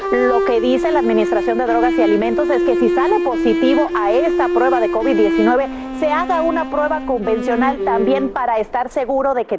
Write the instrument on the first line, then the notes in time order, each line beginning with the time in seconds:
viola
0.00 G4
0.54 F4
1.66 E4
2.20 F4
3.31 E4
3.89 F4
5.00 E4
5.55 C4
7.22 B3
7.77 G3